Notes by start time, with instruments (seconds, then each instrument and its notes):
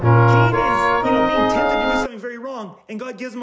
0.00 tuba A#2, trombone C#4, saxophone F4, oboe A#4
0.51 tuba A#3, trombone F4, saxophone A#4, oboe C#5
1.02 tuba C4, trombone D#4, oboe D#5
1.33 saxophone G#4
1.55 tuba C#4, oboe F5
1.83 tuba C4